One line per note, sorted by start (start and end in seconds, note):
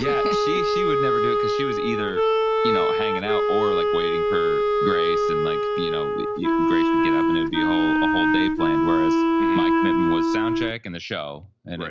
0.01 2.13 G#4
2.13 3.20 A4
3.24 6.41 G#4
6.41 7.49 E4
7.50 8.55 D#4
8.55 10.69 E4